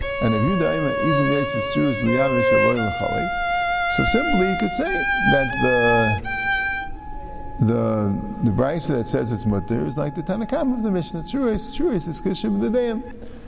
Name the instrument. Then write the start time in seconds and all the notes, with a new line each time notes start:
violin
0.01 C#5
2.06 C5
2.76 F5
4.85 G5
5.49 G#5
6.24 G5
6.91 G#5